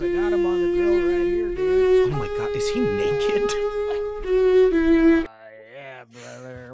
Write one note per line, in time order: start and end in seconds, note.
0.00 1.56 F4
1.56 2.09 F#4
2.12 4.22 G#4
4.23 4.71 F#4
4.71 5.23 E4